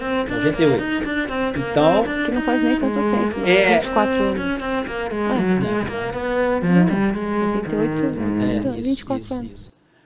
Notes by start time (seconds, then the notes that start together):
0.00 C4
0.29 D4
0.53 A#3
0.78 D#4
1.04 D4
1.28 C4
1.56 A#3
1.79 C4
2.06 D4
2.34 D#4
2.80 G#3
3.31 A#3
3.84 C4
4.37 C#4
4.60 C4
4.87 A#3
5.10 G#3
5.37 F#3
5.61 G#3
5.88 A#3
6.13 B3
6.62 F3
6.89 G3
7.14 G#3
7.65 D#3
8.16 G#2